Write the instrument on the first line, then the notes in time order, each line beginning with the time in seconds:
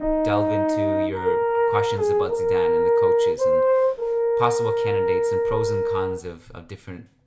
horn
0.00 D#4
1.13 A#4
1.98 G#4
2.28 A#4
3.38 C5
3.98 A#4